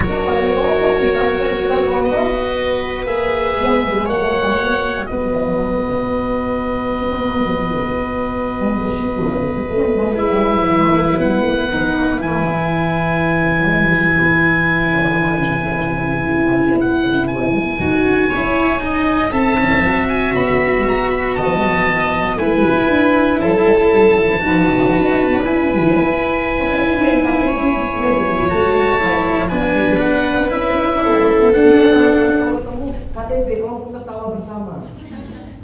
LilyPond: <<
  \new Staff \with { instrumentName = "oboe" } { \time 4/4 \tempo 4 = 59 cis''2 dis''4 e''4 | fis''4 dis''2.~ | dis''2 e''4 fis''4 | gis''1~ |
gis''8 fis''8 gis''2 a''8. gis''16 | b''8 ais''16 b''16 a''4 gis''4 a''4~ | a''4 gis''2. | a''4 gis''8 fis''8 e''4 fis''4 | }
  \new Staff \with { instrumentName = "viola" } { \time 4/4 ais'2 b'2 | cis''4 b'2.~ | b'1~ | b'1~ |
b'2 cis''8 dis''8 e''4~ | e''4 dis''4 b'4 a'4 | b'2. cis''4~ | cis''4 b'4. a'4. | }
  \new Staff \with { instrumentName = "cello" } { \time 4/4 fis'2. gis'4 | fis'1~ | fis'2 e'4. dis'8 | e'1~ |
e'4. fis'8 e'8 dis'8 a'16 cis'16 fis'8~ | fis'2 e'2 | fis'4 e'2. | fis'8 e'8 d'4 e'4 d'4 | }
  \new Staff \with { instrumentName = "tuba" } { \time 4/4 fis2 b4 ais8 gis8 | ais4 b2.~ | b4. a8 gis8 e8 b4 | e1 |
e'4. dis'8 cis'4 c'4 | b2 e'8 d'8 cis'4 | dis'4 e'4. dis'8 cis'8 b8 | a4 b4 cis'4 d'4 | }
>>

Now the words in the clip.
Kenapa? Karena kelompok kita bukan sekedar kelompok yang belajar banyak tapi tidak melakukan. Kita mau jadi murid dan bersyukur ada sekian banyak orang yang mau jadi murid bersama-sama. Dan kalian bersyukur ada orang-orang yang nanti akan memimpin kalian. Kerinduannya sih seperti itu ya. Jadi kadang kalau saya pikir ada kan yang pakai nama KTB, kelompok tumbuh bersama. Harusnya kan semua tumbuh ya. Tapi ada juga yang KTB gitu ya, jadi basic pakai nama KTB. Kamu kenapa nggak bertumbuh? Iya bang, kami kalau ketemu KTB kelompok tertawa bersama